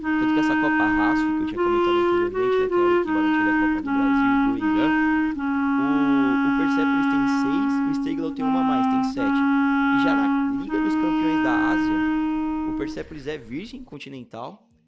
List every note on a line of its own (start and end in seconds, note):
0.00 1.52 D#4
1.54 2.30 F4
2.31 2.68 F#4
2.68 3.04 F4
3.04 3.80 D#4
3.83 4.57 C#4
4.57 5.33 D#4
5.35 8.37 C#4
8.37 9.13 C4
9.13 10.65 C#4
10.66 12.94 D#4